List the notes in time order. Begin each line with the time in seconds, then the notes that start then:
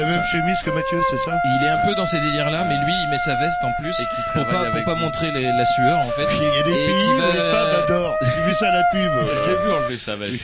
0.00 F5
0.65 C5
1.29 F5
1.90 E5
2.55 F5
3.82 E5
5.42 F5
6.07 D5
6.70 C5
7.35 D5
8.00 D#5
8.61 F5
8.92 D#5
9.25 D5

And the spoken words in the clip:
la même chemise que Mathieu, c'est ça? Il est un peu dans ces délires-là, mais lui, il met sa veste en plus Et pour pas pour pas vous. montrer les- la sueur en fait. Il y a des Et pays où va- les femmes adorent. J'ai vu ça à la pub. Je l'ai vu enlever sa veste.